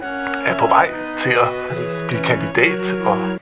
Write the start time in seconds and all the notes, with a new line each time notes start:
0.00 A#3 C#4 C#5 F#5
0.43 E5
0.85 B3 D#4 B4 D#5
1.30 F#4
1.70 E3 G#4 C#5
2.10 C#4
2.55 F#3 F#4 A#4
2.97 E4